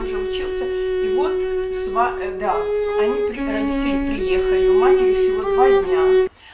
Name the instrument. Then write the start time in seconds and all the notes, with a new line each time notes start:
viola
0.00 F#4
2.48 G#4
3.35 C#4
4.18 F#4
5.42 G4
5.85 F#4